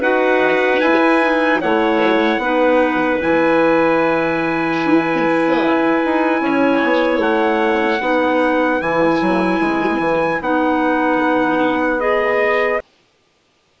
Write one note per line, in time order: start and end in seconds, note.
0.00 0.80 D#4
0.00 0.81 F#4
0.00 1.60 B4
0.00 0.80 F#5
0.80 1.61 E4
0.80 1.21 E4
0.80 1.60 G#5
1.21 1.61 D#4
1.60 2.37 A3
1.60 2.42 E4
1.60 2.40 C#5
1.60 3.21 F#5
2.37 3.17 B3
2.37 3.20 D#4
2.37 6.42 B4
3.20 5.60 E3
3.20 8.00 E4
3.20 7.21 G#5
5.60 6.00 E4
6.05 6.40 D#4
6.40 6.80 C#4
6.40 8.01 C#5
6.84 7.19 B3
7.19 7.99 A3
7.19 8.81 F#5
8.00 8.80 B3
8.00 8.80 D#4
8.00 12.80 B4
8.80 9.20 E3
8.80 10.42 E4
8.80 10.41 G#5
9.21 9.59 F#3
9.59 9.98 G#3
9.98 10.38 E3
10.40 12.80 B3
10.40 11.99 D#4
10.40 12.00 F#5
11.99 12.79 G#4
11.99 12.80 D#5